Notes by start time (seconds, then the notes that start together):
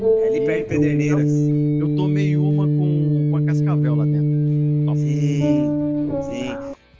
0.00 A3
0.70 D3
5.40 D4
6.09 C#4